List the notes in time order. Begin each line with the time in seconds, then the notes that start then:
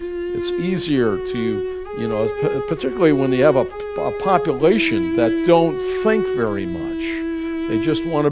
0.00 F4
0.93 F#4
1.85 G#4
2.77 F#4
3.70 G#4
4.60 E4
5.51 F#4
6.47 E4